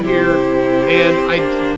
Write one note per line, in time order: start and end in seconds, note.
0.00 0.89 C3
0.00 1.30 E4
0.00 1.76 G4
0.00 1.76 C5
0.89 1.33 C4
1.33 1.76 A#3
1.33 1.76 D4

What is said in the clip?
here and i